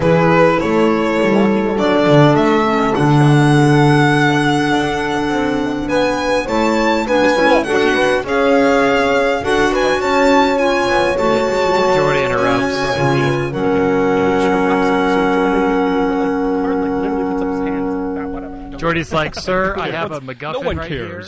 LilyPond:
<<
  \new Staff \with { instrumentName = "violin" } { \time 4/4 \tempo 4 = 102 b'4 cis''2 d''4 | e''4 fis''2.~ | fis''2 gis''4 a''4 | gis''4 fis''4 f''2 |
fis''8 gis''8 a''4 gis''4 a''4~ | a''4 gis''2 fis''4~ | fis''1~ | fis''1 | }
  \new Staff \with { instrumentName = "horn" } { \time 4/4 gis'4 a'2.~ | a'1~ | a'2 b'4 cis''4 | b'4 a'8 b'8 cis''2 |
a'8 b'8 cis''2.~ | cis''2~ cis''8 b'8 ais'4~ | ais'1~ | ais'1 | }
  \new Staff \with { instrumentName = "clarinet" } { \time 4/4 e'2. d'4~ | d'8 cis'8 d'2.~ | d'2. e'4 | d'8 e'8 fis'4 gis'2 |
fis'2 f'4 fis'4~ | fis'2 f'4 cis'4~ | cis'1~ | cis'1 | }
  \new Staff \with { instrumentName = "double bass" } { \time 4/4 e4 a4 g4 fis8 d8 | a4 d2. | d'4 c'4 b4 a4 | b8 cis'8 d'4 cis'2 |
d'4 cis'4. b8 a8 gis8 | fis4 cis'4 cis4 fis4~ | fis1~ | fis1 | }
>>